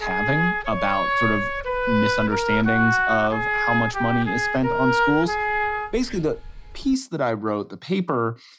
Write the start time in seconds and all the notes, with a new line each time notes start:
0.00 G#4
0.64 C#5
1.64 B4
2.30 A#4
2.64 F#4
3.31 G#4
3.94 G4
4.25 G#4
4.62 A#4
5.26 G#4